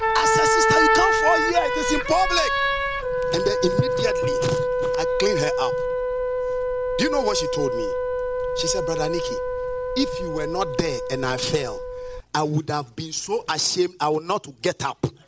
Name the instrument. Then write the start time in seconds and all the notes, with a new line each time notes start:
oboe
0.00 A4
1.53 B4
2.04 C#5
3.02 B4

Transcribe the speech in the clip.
I said, Sister, you can't fall here. It is in public. And then immediately, I cleaned her up. Do you know what she told me? She said, Brother Nicky, if you were not there and I fell, I would have been so ashamed I would not get up.